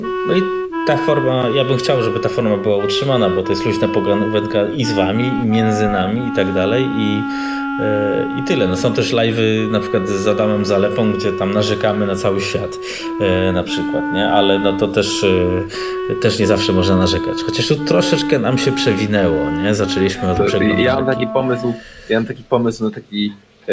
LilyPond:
\new Staff \with { instrumentName = "clarinet" } { \time 4/4 \tempo 4 = 88 fis'4 e'4 fis'2 | g'8 fis'8 e'2 d'8 cis'8 | b4 cis'2.~ | cis'2 fis'2~ |
fis'2. e'4 | d'2 e'4 fis'4 | e'2 d'4 cis'4 | d'4 cis'8 b8 a2 | }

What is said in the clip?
no i ta forma, ja bym chciał, żeby ta forma była utrzymana, bo to jest luźna pogawędka i z wami, i między nami, i tak dalej. I I tyle. No są też live'y na przykład z Adamem Zalepą, gdzie tam narzekamy na cały świat e, na przykład, nie? Ale no to też, e, też nie zawsze można narzekać. Chociaż tu troszeczkę nam się przewinęło, nie? Zaczęliśmy od przeglądarki. Ja mam taki pomysł, ja mam taki pomysł na taki